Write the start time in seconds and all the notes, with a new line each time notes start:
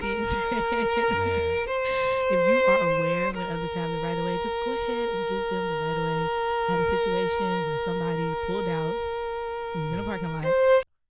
0.00 A#4
1.67 C5
3.34 A#4
10.43 C5